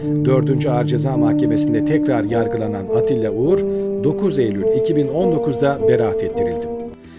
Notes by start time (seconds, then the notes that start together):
0.00 D3
1.13 D4
2.30 A#3
2.86 A3
3.45 G3
4.59 A3
5.20 A#3
5.78 A3
6.34 A#3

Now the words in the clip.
4. Ağır Ceza Mahkemesi'nde tekrar yargılanan Atilla Uğur 9 Eylül 2019'da beraat ettirildi.